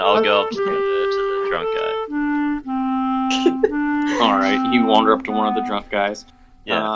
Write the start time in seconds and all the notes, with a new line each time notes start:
0.00 A4
0.54 G4
1.58 A4
2.07 D4
2.64 C4
3.67 D4
4.19 C4
5.24 B3